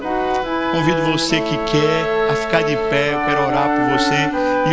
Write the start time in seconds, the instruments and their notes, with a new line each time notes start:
0.00 bassoon D#4, clarinet F#4, oboe B4, flute F#5
0.42 bassoon E4, clarinet E4, flute G#5
0.84 bassoon E3
1.27 bassoon A3, oboe C#5, flute E5
1.69 clarinet A4
3.06 bassoon D3, oboe D5, flute F#5
3.45 bassoon D4, clarinet D4, oboe A4
3.89 bassoon C#4
4.32 bassoon B3, oboe B4, flute G5